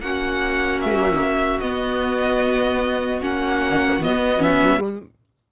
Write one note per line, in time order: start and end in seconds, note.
0.00 1.60 A#3
0.00 1.62 C#4
0.00 4.81 F#4
0.00 0.80 F#5
0.81 1.60 E5
1.60 3.21 B3
1.60 3.20 D#5
3.21 4.00 A#3
3.21 4.01 C#4
3.21 4.03 F#5
4.00 4.80 B3
4.00 4.38 B3
4.00 4.41 D#5
4.38 4.78 C#4
4.38 4.81 E5